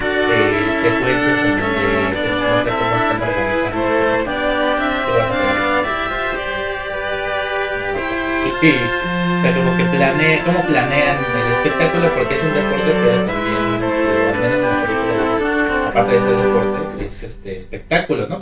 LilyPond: <<
  \new Staff \with { instrumentName = "violin" } { \time 4/4 \tempo 4 = 113 d''4 e''4 fis''4 e''4 | d''4 e''4 b'4 c''4 | d''4 e''4 f''4 e''4 | d''2. g''4 |
a''1~ | a''4 g''4 e''2 | d''4 e''4 c''4 b'4 | a'2 g'2 | }
  \new Staff \with { instrumentName = "oboe" } { \time 4/4 a'1~ | a'8 gis'8 a'4 gis'4 a'4 | g'2 d''4. c''8~ | c''4 b'2 c''4~ |
c''1 | d''2. c''4~ | c''4 b'4 a'4. g'8~ | g'8 fis'16 e'16 fis'4 d'2 | }
  \new Staff \with { instrumentName = "cello" } { \time 4/4 fis'4 e'4 d'4 cis'4 | d'4 e'2. | d'4. c'4 b8 g'4~ | g'1 |
f'1~ | f'4 g'2 a'4~ | a'4 e'2 d'4 | e'4 d'8 c'8 b2 | }
  \new Staff \with { instrumentName = "cello" } { \time 4/4 d'4 cis'4 d'4 a4 | b4 c'8 d'8 e'4 a4 | b4 c'4 d'4 e'8 f'8 | g'2. e'4 |
f'4 f2 f'8 e'8 | d'8 c'8 b4 c'8 b8 a8 g8 | fis4 gis4 a4 b4 | c'4 d'4 g2 | }
>>